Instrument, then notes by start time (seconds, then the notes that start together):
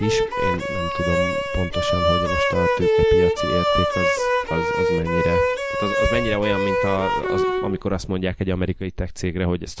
violin
0.00 A4
0.30 B4
0.59 C#5
1.72 D5
2.26 C#5
2.53 B4
2.80 A4
3.36 D5
3.90 C#5
4.17 B4
4.46 A#4
5.05 B4
5.56 C#5
6.42 B4
6.98 A#4
7.23 F#4